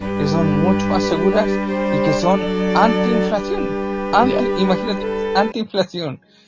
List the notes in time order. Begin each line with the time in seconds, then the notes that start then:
0.00 G2 D4 G4 B4
1.11 G3
1.67 C5
2.21 F#3 A4 D5
3.32 G3 G4 B4
5.00 A4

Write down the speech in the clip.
que son mucho más seguras y que son anti-inflación. Anti, Imagínate, anti-inflación.